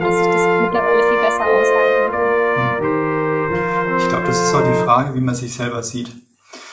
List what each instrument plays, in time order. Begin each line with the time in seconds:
0.00 tuba F3, trombone F4, horn A4, trumpet F5
0.69 tuba A#3, horn A#4, trumpet D5
1.38 tuba A3, horn C5, trumpet D#5
2.10 tuba A#3, horn A#4, trumpet D5
2.78 tuba D#3, trombone G4, trumpet C5
3.49 tuba F3, trombone F4
3.86 trombone C4
4.21 trombone F4, horn A4
4.53 trombone D#4